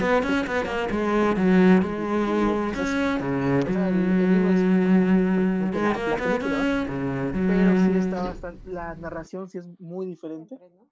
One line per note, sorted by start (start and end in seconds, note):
0.00 0.22 B3
0.22 0.45 C#4
0.47 0.65 B3
0.65 0.88 A#3
0.90 1.36 G#3
1.36 1.82 F#3
1.82 2.73 G#3
2.74 3.19 C#4
3.19 3.65 C#3
3.67 5.72 F#3
5.72 5.94 G#3
5.94 6.17 A#3
6.19 6.40 B3
6.40 6.86 C#4
6.88 7.33 C#3
7.33 8.24 F#3